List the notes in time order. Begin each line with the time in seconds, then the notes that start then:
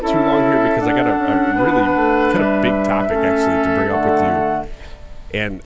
0.00 C#4 E4 A4 E5
0.78 D4 F#5
1.18 C#4
1.54 B3 B4
1.95 A3
2.33 G3 E5
3.08 A3 C#4 A4
3.87 D3 A3 F#5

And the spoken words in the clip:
too long here because I got a, a really kind of big topic actually to bring up with you. And